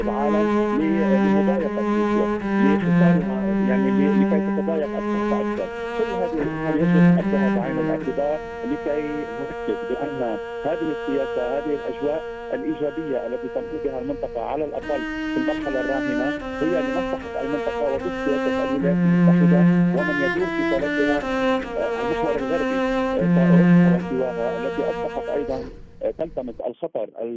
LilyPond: \new Staff \with { instrumentName = "cello" } { \time 4/4 \tempo 4 = 75 gis4 g4 gis4 g8 f8 | g2 gis4 ais4 | dis8 f8 g8 dis8 ais2~ | ais1~ |
ais2~ ais8 dis'4 d'8~ | d'8 c'4 ais4 c'4 f8~ | f4 f'8 e'8 d'8 c'8 ais4 | c'4 f4 ais2 | }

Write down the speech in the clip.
العالم لمضايقة روسيا. لحصارها يعني لكي تتضايق أكثر فأكثر، كل هذه الأمور يجب أخذها بعين الاعتبار لكي نؤكد بأن هذه السياسة هذه الأجواء الإيجابية التي تمر بها المنطقة على الأقل في المرحلة الراهنة هي لمصلحة المنطقة وضد سياسة الولايات المتحدة ومن يدور في فلكها المحور الغربي كأوروبا وسواها التي أصبحت أيضا تلتمس الخطر